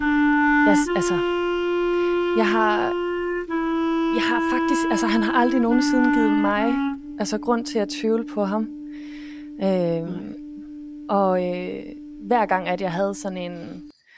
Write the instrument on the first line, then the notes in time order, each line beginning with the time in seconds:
clarinet
0.00 D4
0.85 F4
3.47 E4
5.66 D4
6.54 C#4
6.95 D4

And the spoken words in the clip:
jeg, altså, jeg har, jeg har faktisk, altså han har aldrig nogensinde givet mig, altså grund til at tvivle på ham. Øhm, mm. Og øh, hver gang, at jeg havde sådan en,